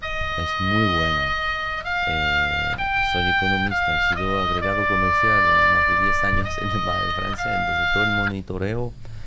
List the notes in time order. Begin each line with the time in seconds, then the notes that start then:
0.02 D#5
1.84 F5
2.78 G5
3.70 F5
4.15 D#5
4.61 D5
6.44 D#5
7.37 F5